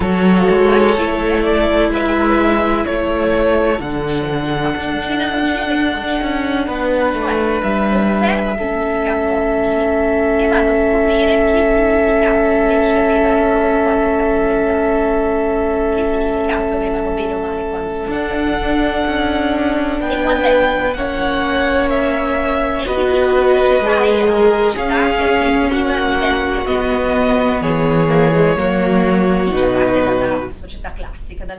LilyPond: <<
  \new Staff \with { instrumentName = "violin" } { \time 4/4 \tempo 4 = 63 cis''4. d''8 e''4 cis''4 | fis''1 | e''1~ | e''1~ |
e''2. fis''4~ | fis''4 g''4 fis''4 e''4 | dis''2 f''4 fis''4 | dis''4 cis''2 b'4 | }
  \new Staff \with { instrumentName = "violin" } { \time 4/4 a'2 b'4 a'4~ | a'2. b'4~ | b'4 a'2.~ | a'1~ |
a'1~ | a'4 b'4 cis''2 | b'4. ais'8 gis'4 fis'4~ | fis'4 gis'4 fis'2 | }
  \new Staff \with { instrumentName = "viola" } { \time 4/4 fis'4 e'2. | d'1~ | d'4 cis'2.~ | cis'1~ |
cis'2. d'4~ | d'2 cis'2 | fis'4 gis'4 cis'2 | b4. ais16 gis16 ais4 dis'4 | }
  \new Staff \with { instrumentName = "cello" } { \time 4/4 fis8 gis8 a4 gis4 a4 | d4 d'4. cis'8 b8 a8 | g4 a2.~ | a1~ |
a2. d'4 | cis'4 b4 ais2 | b4 gis4 cis'4 ais4 | b4 e4 fis4 b,4 | }
>>